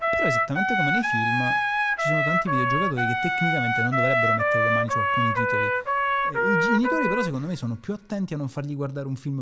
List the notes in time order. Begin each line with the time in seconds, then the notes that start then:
0.00 E5
0.54 F#5
1.02 G#5
1.97 E5
2.46 C#5
2.96 F#5
3.91 E5
4.38 D5
4.88 C#5
5.35 B4
5.85 C#5
6.34 A#4
6.84 B4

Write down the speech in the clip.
Però esattamente come nei film ci sono tanti videogiocatori che tecnicamente non dovrebbero mettere le mani su alcuni titoli. Eh, I genitori però secondo me sono più attenti a non fargli guardare un film